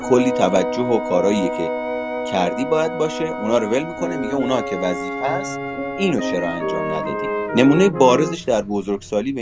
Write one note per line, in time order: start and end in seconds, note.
0.00 3.97 B3
0.00 4.42 D#4
0.00 3.98 B4
0.00 4.39 F#5
3.98 4.40 C4
3.98 6.61 G#4
4.39 5.27 C#4
4.39 6.18 C#4
4.39 6.16 F5
5.27 5.71 C#3
5.75 6.17 C#4
6.17 6.60 C4
6.17 7.71 D#4
6.17 6.60 D#5
6.60 7.04 G3
6.60 7.05 A#4
6.60 7.04 C#5
7.04 7.49 G#3
7.04 7.49 G#4
7.04 7.48 C5
7.48 7.91 D#3
7.48 7.93 G4
7.48 7.92 A#4
7.71 7.91 C#4
7.91 8.35 F3
7.91 8.35 C4
7.91 8.37 F4
7.91 8.38 G#4